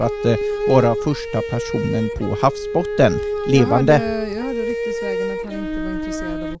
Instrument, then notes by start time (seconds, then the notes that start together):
viola
0.00 G#4
1.09 A#4
2.21 G#4
4.38 A#4
5.48 D#4